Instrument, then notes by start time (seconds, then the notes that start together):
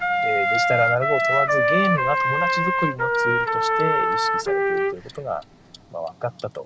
trumpet
0.00 F5
1.01 E5
1.47 D5
1.97 C5
2.99 A#4
3.46 A4
4.46 G4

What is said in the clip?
デジタルアナログを問わずゲームが友達作りのツールとして意識されているということが、ま、分かったと